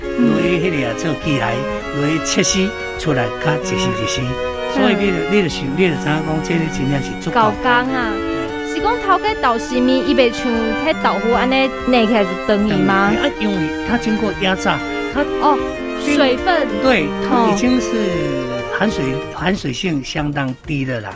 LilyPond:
<<
  \new Staff \with { instrumentName = "violin" } { \time 4/4 \tempo 4 = 99 cis''4 dis''2 e''4 | fis''4 dis''4 cis''4 dis''4 | f''4 fis''2.~ | fis''4 e''4 fis''4 a''4~ |
a''4 g''4 f''4 e''4~ | e''4 f''4 g''2 | f''4 dis''2 d''8 c''8 | dis''2 d''4 dis''4 | }
  \new Staff \with { instrumentName = "violin" } { \time 4/4 gis'2 c''4 cis''4~ | cis''4 b'4 ais'8 cis''8 b'8 ais'8 | gis'4 ais'2. | b'4 a'2. |
d''2 b'4 c''4~ | c''4 ais'2.~ | ais'8 gis'8 g'4 f'2 | ais'4 c''4. ais'4. | }
  \new Staff \with { instrumentName = "viola" } { \time 4/4 f'4 dis'4 gis'2 | fis'1 | cis'1 | d'4 e'4 d'2 |
f'4 d'4 g'2~ | g'4 f'4 dis'2 | d'4 dis'4 c'4 d'4 | g'4 f'4. g'16 gis'16 g'4 | }
  \new Staff \with { instrumentName = "cello" } { \time 4/4 cis'4 c'4 gis4 cis'4 | ais4 b4 fis8 ais8 b4 | cis'4 fis2. | b4 cis'4 d'2~ |
d'4 b4 g4 c'4~ | c'4 d'4 dis'4 dis4 | ais4 c'4 a4 ais8 a8 | g4 a4 ais4 dis4 | }
>>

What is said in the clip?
落去迄个做机械，落去测试出来，较一时一时。所以你着你着想，你着知影讲，这个真正是足够工啊。是讲头家豆豉面，伊袂像迄豆腐安尼捏起来就等于吗？啊，因为它经过压榨，它哦水分，对，它已经是含水含水性相当低的啦。